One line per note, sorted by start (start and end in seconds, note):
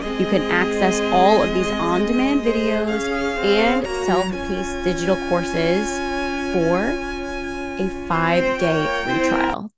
0.00 2.89 G#3
0.00 2.43 C4
0.00 2.41 G#4
0.00 2.86 D#5
2.43 3.85 G#4
2.43 2.88 C5
2.87 3.36 C#4
2.87 8.10 C#5
2.87 3.82 F5
3.36 3.84 C4
3.84 4.07 A#3
3.84 4.31 F#4
3.84 4.31 A#5
4.07 4.30 F#3
4.31 8.12 C#4
4.31 9.07 F4
4.31 8.37 G#5
8.10 8.60 C4
8.10 8.58 C5
8.40 9.54 G5
8.59 9.08 A#3
8.59 9.06 C#5
9.07 9.54 C4
9.07 9.54 E4
9.07 9.33 C5
9.33 9.54 A#4